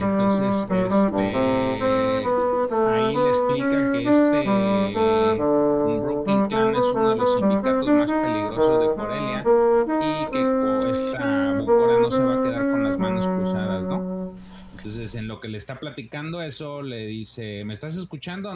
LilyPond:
\new Staff \with { instrumentName = "bassoon" } { \time 4/4 \tempo 4 = 134 g4. fis8 g8 g,8 c4 | c'4 b4 a4 b4 | cis'4 d'4 g4 a4 | d2 g8 a8 b8 a8 |
b8 g8 c'8 d'8 dis'4 dis4 | gis4 ais4 dis'4 c'4~ | c'4 cis'4 ais4 c'4 | cis'4 fis2. | }